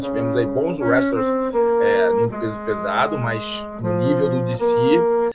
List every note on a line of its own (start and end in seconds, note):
0.00 0.76 C#3
0.79 1.14 C#4
1.14 1.52 C4
1.52 2.28 A#3
2.31 3.82 G#3
3.82 4.58 F3
4.58 5.32 A#3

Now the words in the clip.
Tivemos aí bons wrestlers é, no peso pesado, mas no nível do DC,